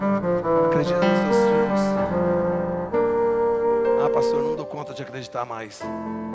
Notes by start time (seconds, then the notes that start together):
0.00 G3
0.21 F3
0.41 E3
0.83 F3
1.27 A#3
1.68 G3
2.09 F3
2.91 A#3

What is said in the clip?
Acredita nos seus filhos. Ah, pastor, não dou conta de acreditar mais.